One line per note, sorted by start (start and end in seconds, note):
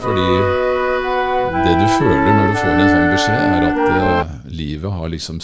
0.00 1.51 B3
0.00 1.49 F#4
0.00 1.99 B4
0.00 1.00 D#5
1.01 1.51 F#5
1.49 2.49 E4
1.49 2.01 E4
1.49 2.01 G5
1.99 2.51 C#4
1.99 3.74 A4
1.99 2.52 A5
2.52 4.22 D4
2.52 3.73 D4
2.52 3.77 F#5
3.73 3.98 A#3
3.73 4.00 A#4
3.73 4.22 G5
3.99 4.22 A3
3.99 4.22 C5